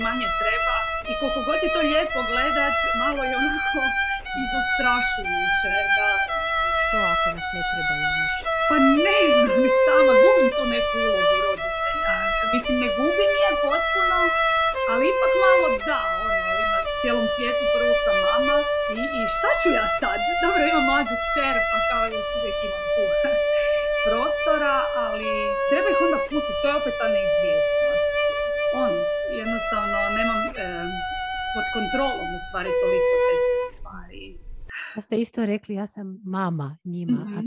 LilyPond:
\new Staff \with { instrumentName = "violin" } { \time 4/4 \tempo 4 = 57 e''4 dis''4 e''4 g''4 | fis''4 g''4 e''4 fis''4 | e''8 d''8 c''4 d''4 e''4 | d''4 e''4 c''4 e''4 |
d''2 e''4 f''4 | e''4 d''2. | cis''4 d''2. | e''4 fis''2 b'4 | }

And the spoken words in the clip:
manje treba i koliko god je to lijepo gledat, malo je onako i mhm. zastrašujuće da što ako nas ne trebaju više? Pa ne znam, i sama gubim tu neku ulogu roditelja. Mislim, ne gubim je potpuno, ali ipak malo da, ono, na cijelom svijetu prvo sam mama i, i šta ću ja sad? Dobro, imam mlađu kćer, pa kao još uvijek imam tu prostora, ali treba ih onda pustiti, to je opet ta neizvjesnost. Ono, jednostavno nemam e, pod kontrolom u stvari toliko te sve stvari. Sad ste isto rekli, ja sam mama njima, a mhm.